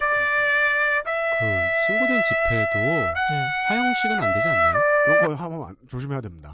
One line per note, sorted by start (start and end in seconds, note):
0.00 1.04 D5
1.05 3.15 E5
3.15 4.20 F#5
4.21 4.73 E5
4.73 5.25 D5